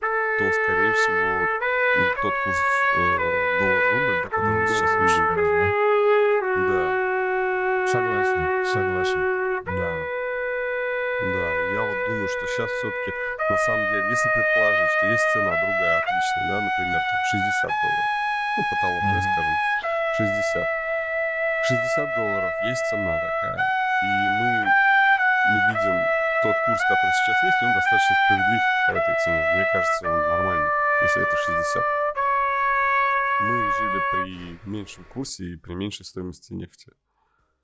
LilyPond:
\new Staff \with { instrumentName = "trumpet" } { \time 4/4 \tempo 4 = 56 a'4. b'8 cis''4 b'4 | a'4 gis'4 fis'2~ | fis'4 b'2.~ | b'8 dis''2 e''8 fis''4~ |
fis''8 gis''2 e''4.~ | e''2 fis''4 g''8 fis''8 | e''4 fis''4 g''8 fis''8 e''4 | d''2 cis''2 | }